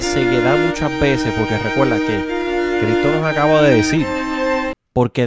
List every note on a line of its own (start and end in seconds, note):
0.00 0.78 D4
0.00 0.74 F4
0.00 3.98 A#4
0.00 0.74 F5
0.74 2.25 D#4
0.74 2.46 D#4
0.74 2.26 G5
2.28 3.23 F4
2.28 3.22 F5
2.46 3.22 D4
3.22 3.98 D#4
3.22 4.73 D#4
3.22 3.98 G5
3.98 4.73 C4
3.98 4.73 C5
3.98 4.73 A5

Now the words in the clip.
ceguedad muchas veces, porque recuerda que Cristo nos acaba de decir, porque